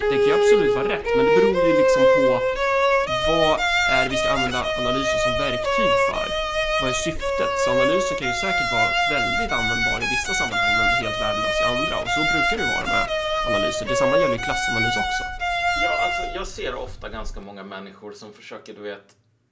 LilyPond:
\new Staff \with { instrumentName = "violin" } { \time 4/4 \tempo 4 = 117 gis'2 ais'4 c''4~ | c''4 cis''4 dis''4 f''4 | dis''8 f''16 fis''16 dis''2 cis''4 | dis''2 cis''2 |
f''2~ f''8 fis''4 gis''8 | fis''8 f''4 dis''2 f''8~ | f''8 fis''8 f''8 dis''4. cis''4 | fis''2 f''2 | }